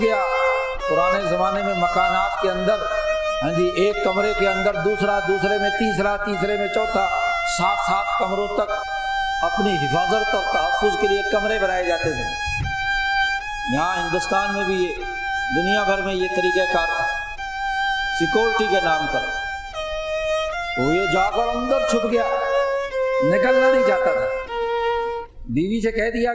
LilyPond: \new Staff \with { instrumentName = "violin" } { \time 4/4 \tempo 4 = 76 c''4 cis''8 dis''8 f''4 dis''4~ | dis''4 f''4 g''2 | f''2. g''4~ | g''2. gis''4 |
g''4 gis''2 g''4~ | g''8 gis''4. g''2~ | g''4 dis''4 f''4 dis''4 | cis''4 c''2 ais'4 | }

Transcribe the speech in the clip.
گیا پرانے زمانے میں مکانات کے اندر۔ ہاں جی ایک کمرے کے اندر، دوسرا، دوسرے میں، تیسرا، تیسرے میں، چوتھا، سات سات کمروں تک اپنی حفاظت اور تحفظ کے لیے کمرے بنائے جاتے تھے۔ یہاں ہندوستان میں بھی یہ، دنیا بھر میں یہ طریقہ کار تھا۔ سیکورٹی کے نام پر۔ تو یہ جا کر اندر چھپ گیا۔ نکلنا نہیں چاہتا تھا۔ بیوی سے کہہ دیا